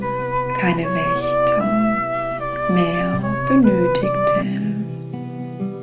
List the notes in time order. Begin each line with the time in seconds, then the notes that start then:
0.01 B4
0.82 C#5
1.20 D5
1.60 E5
2.39 D5
3.21 C#5
3.63 B4
4.02 D5